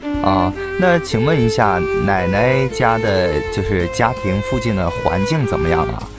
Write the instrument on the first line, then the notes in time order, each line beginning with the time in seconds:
violin
0.01 D4
0.54 G4
1.10 A4
1.62 G4
2.15 B4
2.69 A4
3.78 C5
4.86 B4
5.40 G4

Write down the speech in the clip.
啊，那请问一下，奶奶家的就是家庭附近的环境怎么样啊？